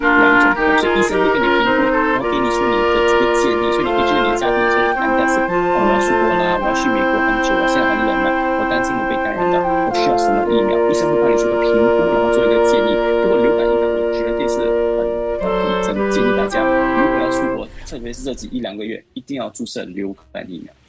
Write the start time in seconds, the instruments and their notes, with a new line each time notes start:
0.00 bassoon A#3, clarinet D4, oboe F4, flute A#4
0.55 bassoon D#3, clarinet D#4, oboe G4
0.81 clarinet F4, oboe G#4
1.09 bassoon D#4, clarinet G4, oboe A#4
1.37 bassoon C#4, clarinet F4
1.62 bassoon C4, clarinet D#4, flute C5
1.92 oboe A4
2.20 bassoon A#3, clarinet F4, oboe A#4, flute D5
3.82 bassoon A3, oboe C5, flute F5
4.40 bassoon A#3, oboe D5, flute G5
4.94 bassoon C4, clarinet E4, oboe C5
5.47 bassoon F3, clarinet F4, flute A5
5.77 bassoon G3
6.05 bassoon A3
6.30 bassoon F3
6.60 bassoon C4, clarinet E4, flute G5
9.35 bassoon F3, clarinet F4, flute A5
9.63 clarinet E4, flute G5
9.90 bassoon A3, clarinet F4, flute F5
10.44 bassoon A#3, oboe A#4, flute D5
15.39 bassoon F#3, clarinet A4, oboe C5
15.94 bassoon G3, clarinet G4, oboe B4
16.50 bassoon C3, clarinet E4, oboe G4, flute C5